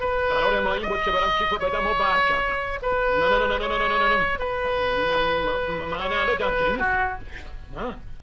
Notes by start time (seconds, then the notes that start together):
0.00 B4
0.82 D#5
1.59 C#5
2.82 B4
3.61 C#5
4.38 B4
5.99 C#5
6.40 B4
6.78 F#4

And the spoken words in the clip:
قرار ما این بود که برم کیفو بدم و برگردم. نه نه نه نه نه نه نه نه من اهل درگیری نیستم. نه